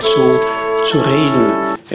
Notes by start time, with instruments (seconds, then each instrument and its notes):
0.00 tuba A3, trombone E4, horn A4, trumpet C#5
0.89 trombone C#4, horn E4, trumpet A4
1.37 tuba G3